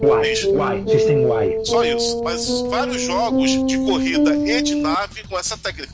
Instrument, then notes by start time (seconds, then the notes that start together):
tuba
0.00 A3
0.42 G3
0.85 A3
1.67 A#3
2.46 B3
3.29 C4
4.13 D4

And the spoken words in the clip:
Y. Y, System Y. Só isso. Mas vários jogos de corrida e de nave com essa técnica.